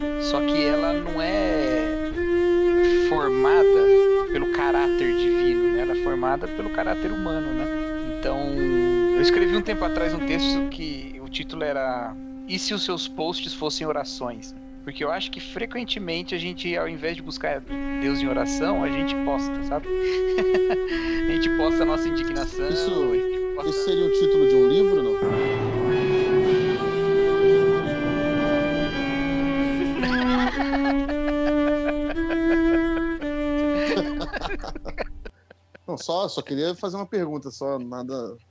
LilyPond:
\new Staff \with { instrumentName = "viola" } { \time 4/4 \tempo 4 = 56 d'4 dis'4 f'4 g'4 | f'2 dis'2 | f'4 dis'8 cis'8 c'2~ | c'1~ |
c'8 cis'2 fis'4 e'8~ | e'4 fis'4 g'2 | fis'4 g'4 d'4 cis'4 | b8 cis'8 d'4 e'4 d'4 | }